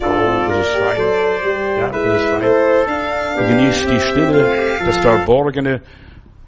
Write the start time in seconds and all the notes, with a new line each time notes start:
0.00 D4 F4 A4 D5
0.25 C4
0.48 A#3 A#4
0.73 G4
0.94 F#3 A4 C5
1.43 G3 G4
1.91 G#3 E4 B4 E5
2.40 A3 A4 C5
2.86 D4 F5
3.35 B3 G4
3.82 C4 E5
4.32 A3 F4 F5
4.57 G4
4.79 F3 F4 A4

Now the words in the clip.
Oh, das ist fein. Ja, das ist fein. Du genießt die Stille, das Verborgene,